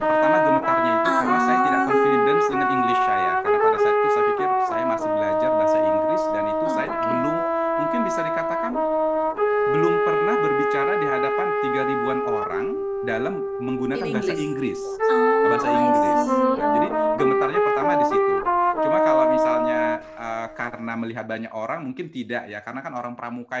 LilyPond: \new Staff \with { instrumentName = "trombone" } { \time 4/4 \tempo 4 = 96 dis'4 e'4 fis'4 gis'4 | fis'4. gis'16 a'16 gis'4 fis'8 e'8 | dis'2. e'4~ | e'2 dis'4 gis'4~ |
gis'1 | g'1 | a'4 d'4 c'8 d'8 dis'8 g'8 | gis'8 d'8 g'8 f'8 dis'2 | }